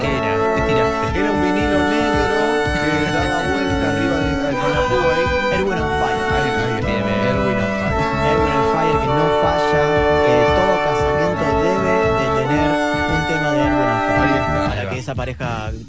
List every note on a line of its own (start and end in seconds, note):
0.00 1.13 A3
0.00 1.15 C#4
0.00 4.53 A4
0.00 1.13 E5
1.13 2.27 D4
1.13 7.93 D4
1.13 4.51 F#5
2.30 3.40 D3
3.40 4.51 C#4
4.51 5.64 B3
4.51 5.67 B4
4.51 5.64 G5
5.66 6.82 A3
5.66 6.80 F#4
5.66 6.79 F#5
6.80 7.93 G3
6.80 7.90 B4
6.80 9.06 E5
7.90 9.07 A3
7.90 9.06 C#4
7.90 13.56 A4
9.06 11.33 D3
9.06 11.31 F#4
9.06 11.33 D5
11.31 12.46 A3
11.31 12.44 C#4
11.31 12.44 E5
12.44 14.70 D4
12.44 13.57 F#5
13.59 14.70 G4
13.59 14.70 E5